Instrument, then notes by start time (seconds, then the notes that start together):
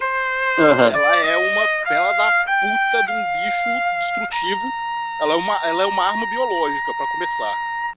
trumpet
0.00 C5
0.93 D5
1.23 D#5
1.85 F5
2.46 G5
3.08 F5
4.31 A#5